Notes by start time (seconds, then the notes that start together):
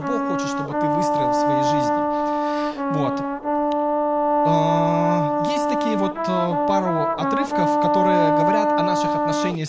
0.00 C#4
0.71 D4
2.74 C#4
3.42 D4
6.15 E4
6.49 D4
6.83 E4
7.17 C#4
7.49 D4